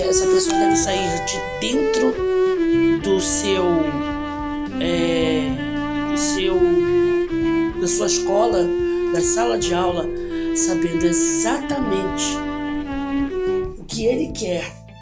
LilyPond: \new Staff \with { instrumentName = "viola" } { \time 4/4 \tempo 4 = 140 fis'4 e'4 b'2 | a'4 fis'4 e'4 d'4~ | d'2. c'4~ | c'4 d'2 f'4~ |
f'4 e'4 f'2~ | f'1 | e'2. d'4~ | d'2 cis'4 fis'4 | }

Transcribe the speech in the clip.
essa pessoa deve sair de dentro do seu, é, do seu, da sua escola, da sala de aula, sabendo exatamente que ele quer,